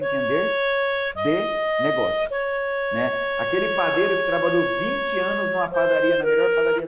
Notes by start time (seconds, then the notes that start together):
0.00 C#5
1.14 D#5
2.30 C#5
5.70 C5
6.23 A#4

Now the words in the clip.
entender de negócios. Né? Aquele padeiro que trabalhou 20 anos numa padaria, na melhor padaria